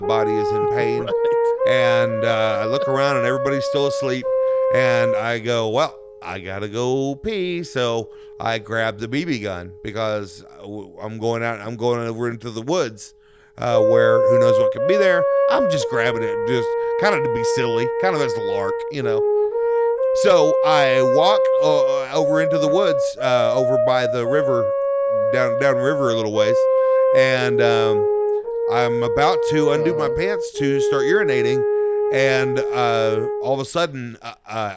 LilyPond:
\new Staff \with { instrumentName = "horn" } { \time 4/4 \tempo 4 = 57 gis'4 ais'8 c''8 cis''2 | c''4 gis'2.~ | gis'1~ | gis'4 c''4 cis''4 ais'4~ |
ais'2 gis'8 ais'8 c''4~ | c''4 cis''4 dis''4 cis''4~ | cis''4 c''4 gis'4 ais'4~ | ais'4 gis'2. | }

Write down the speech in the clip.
body is in pain right. and uh, I look around and everybody's still asleep. And I go, well, I gotta go pee. So I grab the BB gun because I'm going out. I'm going over into the woods uh, where who knows what could be there. I'm just grabbing it, just kind of to be silly, kind of as a lark, you know. So I walk uh, over into the woods, uh, over by the river, down down river a little ways, and um, I'm about to undo my Uh-huh. pants to start urinating, and uh, all of a sudden uh, uh,